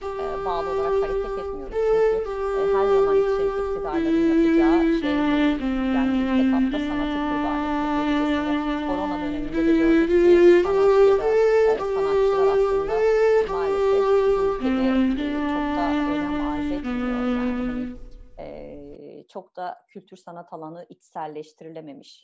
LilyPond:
\new Staff \with { instrumentName = "viola" } { \time 4/4 \tempo 4 = 107 g'2. a'4 | g'2. e'4~ | e'4 d'4 c'2 | d'1~ |
d'4 e'4 f'4 g'4 | a'4 g'2 a'4 | g'2 c'4 d'4~ | d'2 b2 | }